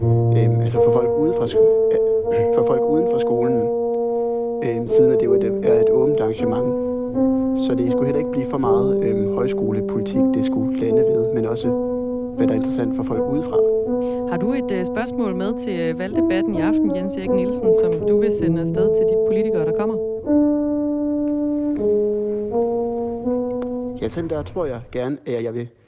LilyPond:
\new Staff \with { instrumentName = "tuba" } { \time 4/4 \tempo 4 = 80 ais,4 ais4 a4 ais4~ | ais2~ ais8 a8 g8 a8~ | a8 b4 c'4 b4 g8~ | g4. c'4 a4 b8~ |
b8 c'4 b8 a8 b4.~ | b4. e'8 dis'8 cis'8 b8 a8 | gis8 e8 a2 d'4~ | d'4 gis4 ais4 b4 | }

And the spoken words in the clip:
øhm, altså for, folk, ude fra, øh, for folk uden for skolen, øhm, siden at det jo er et, er et åbent arrangement. Så det skulle heller ikke blive for meget øhm, højskolepolitik, det skulle lande ved, men også hvad der er interessant for folk udefra. Har du et uh, spørgsmål med til uh, valgdebatten i aften, Jens Erik Nielsen, som du vil sende afsted til de politikere, der kommer? Ja, selv der tror jeg gerne, at jeg vil